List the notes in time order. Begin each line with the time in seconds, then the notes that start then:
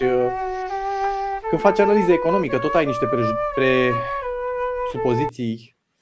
0.00 F#4
0.69 G4
1.42 A4
2.08 B4
2.47 C#5
2.84 D5
3.53 C#5
4.22 B4
4.95 A4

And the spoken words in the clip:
uh, când faci analiză economică, tot ai niște pre- presupoziții